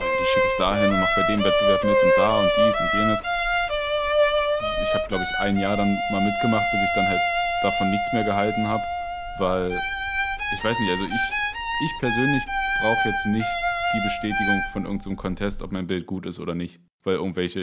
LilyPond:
\new Staff \with { instrumentName = "violin" } { \time 4/4 \tempo 4 = 130 c''4. d''8 e''4 d''4 | c''4 d''4 e''4 f''4 | d''2 dis''4 fis''4 | f''1~ |
f''1~ | f''4 g''4. gis''8 ais''4 | g''8 gis''8 ais''4 gis''4 g''4~ | g''4 f''2 g''4 | }